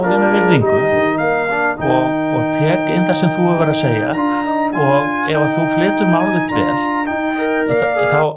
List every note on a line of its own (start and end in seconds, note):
0.00 0.31 A#3
0.00 0.60 D4
0.00 0.59 F4
0.00 0.61 A#4
0.34 0.59 G#3
0.59 0.89 G3
0.59 1.48 D#4
0.59 1.18 G4
0.59 1.17 D#5
0.92 1.19 D#3
1.17 1.78 A#3
1.17 7.33 A#4
1.17 1.76 F5
1.50 1.76 D4
1.76 3.55 D#3
1.76 4.12 D#4
1.76 4.12 G5
3.58 4.14 D#4
4.12 5.31 D4
4.12 4.44 F4
4.12 4.71 A#5
4.44 4.74 D#4
4.71 5.32 F4
4.71 5.30 G#5
5.32 6.49 D#4
5.32 6.51 D#4
5.32 6.19 G5
6.19 6.48 G#5
6.48 7.08 D4
6.48 7.05 F4
6.48 7.06 A#5
7.05 7.34 D#4
7.05 7.68 D#4
7.05 7.65 G5
7.33 7.95 A#4
7.33 7.63 D#5
7.66 8.24 A#3
7.66 8.24 D5
7.66 8.24 F5
7.95 8.24 G#4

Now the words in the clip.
því með virðingu og, og tek inn það sem þú hefur verið að segja og ef að þú flytur málið vel þá,